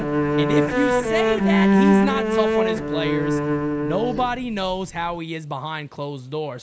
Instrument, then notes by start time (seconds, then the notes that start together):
cello
0.00 D3
0.70 B3
1.03 A3
1.39 G3
2.07 A3
2.78 D3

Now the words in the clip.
And if you say that he's not tough on his players, nobody knows how he is behind closed doors.